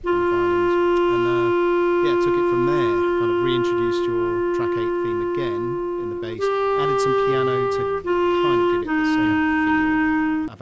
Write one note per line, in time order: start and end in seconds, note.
0.03 6.38 F4
6.38 8.02 G4
8.03 8.85 F4
8.85 10.48 D#4